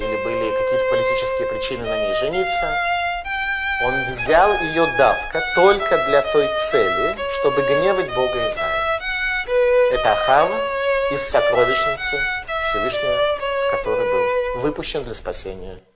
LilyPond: \new Staff \with { instrumentName = "violin" } { \time 4/4 \tempo 4 = 130 c''1 | dis''4 f''2 g''4~ | g''4 gis''16 dis''16 gis''2 fis''8~ | fis''8 e''4 dis''4 e''4 cis''8~ |
cis''4. dis''4 e''4 fis''8~ | fis''8 b'4 dis''4 cis''4.~ | cis''8 d''8 e''4 fis''4 e''4 | d''4 cis''4 b'2 | }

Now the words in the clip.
или были какие-то политические причины на ней жениться. Он взял ее давка только для той цели, чтобы гневать Бога Израиля. Это Ахава из сокровищницы Всевышнего, который был выпущен для спасения